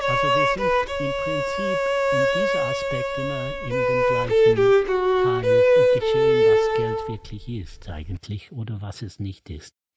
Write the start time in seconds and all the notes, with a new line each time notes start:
0.00 C#5
0.57 B4
0.87 C#5
3.70 B4
4.29 A4
4.56 G4
4.87 F#4
5.42 B4
6.00 A4